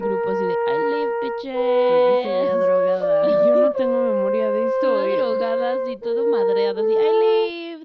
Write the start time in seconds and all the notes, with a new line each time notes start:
0.00 A#4
1.53 B4
2.24 C#5
3.00 D5
3.74 C5
6.01 A#4
6.74 A4